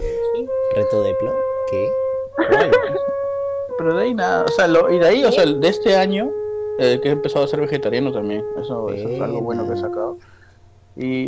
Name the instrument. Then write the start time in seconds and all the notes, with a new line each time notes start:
horn
0.00 A#4
0.46 C5
2.31 C#5
3.69 B4
4.17 A#4
4.64 C5
5.11 G#4
9.07 F#4
9.27 F4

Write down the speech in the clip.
Sí, ¿Reto de plo? ¿Qué? pero de ahí nada. O sea, lo, y de ahí, o sea, de este año, eh, que he empezado a ser vegetariano también. Eso, eso es algo bueno que he sacado. Y,